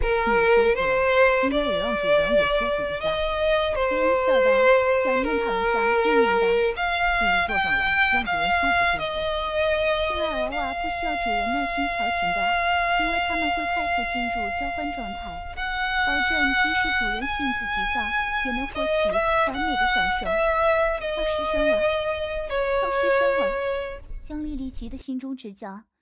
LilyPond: \new Staff \with { instrumentName = "violin" } { \time 4/4 \tempo 4 = 80 ais'4 c''4 d''2 | dis''4 c''2 ais'4~ | ais'4 f''4 g''4 f''4 | dis''2 f''2~ |
f''1~ | f''8. fis''2~ fis''16 gis''4~ | gis''4 dis''8 e''8 fis''4 e''4 | dis''2 cis''2 | }